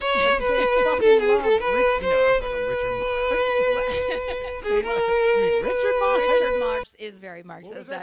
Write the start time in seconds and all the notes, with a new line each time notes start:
0.00 C#5
0.39 B4
0.99 A4
1.19 G#4
1.43 A4
1.60 B4
2.01 C5
2.40 B4
4.63 G#4
4.83 A#4
5.62 B4